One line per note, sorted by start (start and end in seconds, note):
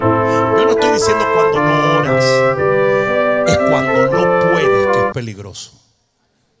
0.00 0.48 A2
0.00 0.76 C4
0.00 0.99 E4
0.00 0.76 A4
0.48 1.51 A3
0.76 1.00 D4
0.76 1.02 B4
1.00 1.51 E4
1.00 1.79 A4
1.00 1.54 C5
1.54 2.04 D3
1.54 2.06 F4
1.54 2.05 D5
1.81 2.05 B4
2.04 2.55 C3
2.04 3.86 G4
2.04 2.55 C5
2.04 2.56 E5
2.55 3.07 G3
2.55 3.06 B4
2.55 3.45 D5
3.07 3.58 B3
3.07 3.84 D5
3.45 3.58 F5
3.58 4.10 C4
3.58 4.10 E5
3.84 3.94 A4
3.84 4.59 C5
3.94 4.07 A#4
4.11 4.58 F3
4.11 4.62 A4
4.11 5.12 D5
4.58 5.10 G3
4.58 4.86 G4
4.58 5.11 B4
4.86 5.12 F4